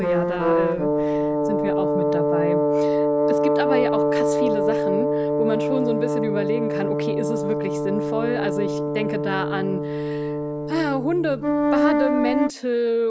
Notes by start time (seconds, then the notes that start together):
0.00 F3
0.37 E3
0.76 D3
11.41 D4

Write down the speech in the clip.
ja, da äh, sind wir auch mit dabei. Es gibt aber ja auch krass viele Sachen, wo man schon so ein bisschen überlegen kann, okay, ist es wirklich sinnvoll? Also ich denke da an ah, Hunde Bademäntel